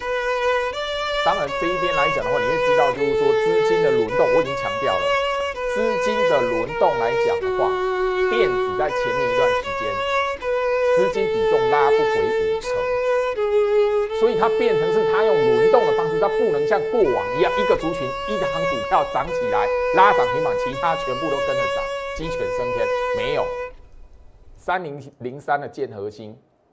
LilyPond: \new Staff \with { instrumentName = "violin" } { \time 4/4 \tempo 4 = 81 b'4 d''4 cis''4 b'4 | a'4. b'8 cis''4. b'8~ | b'4 ais'4 fis'2 | b'4 cis''4 b'4 a'4~ |
a'4 b'4 gis'4 a'4~ | a'2. b'4 | cis''2 b'2 | cis''2 b'2 | }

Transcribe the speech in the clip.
当然，这一边来讲的话，你会知道，就是说资金的轮动，我已经强调了，资金的轮动来讲的话，电子在前面一段时间。资金比重拉不回五成，所以它变成是它用轮动的方式，它不能像过往一样，一个族群一档股票涨起来拉涨停板，其他全部都跟着涨，鸡犬升天。没有三零零三的建核心，